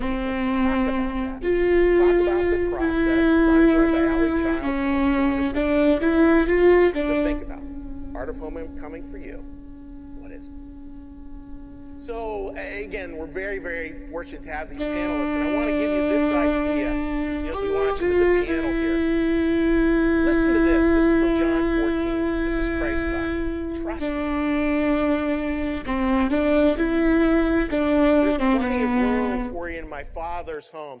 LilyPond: \new Staff \with { instrumentName = "viola" } { \time 4/4 \tempo 4 = 65 c'4. f'4. e'4~ | e'4 cis'4 d'8 e'8 f'8 d'8 | cis'1~ | cis'1 |
d'2. g'8 f'8 | e'1~ | e'2 d'2 | c'8 d'8 e'4 d'8. c'16 b4 | }